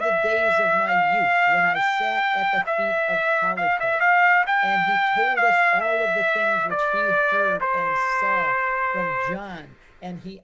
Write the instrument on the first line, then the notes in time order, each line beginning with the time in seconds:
trumpet
0.00 E5
0.87 F5
1.74 G5
2.66 E5
3.56 F5
3.79 E5
4.00 F5
4.46 G5
5.36 F5
5.80 E5
6.70 D5
7.60 C5